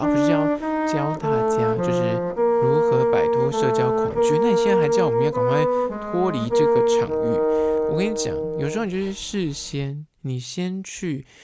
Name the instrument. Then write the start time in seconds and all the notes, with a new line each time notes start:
bassoon
0.00 D4
0.59 D#4
1.21 A3
1.76 F3
2.35 A#3
3.51 A3
4.14 A#3
5.31 B3
5.89 G#3
6.49 A#3
7.06 D#3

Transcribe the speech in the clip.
而不是要教大家就是。如何摆脱社交恐惧？那你现在还叫我们要赶快脱离这个场域？我跟你讲，有时候你就是事先，你先去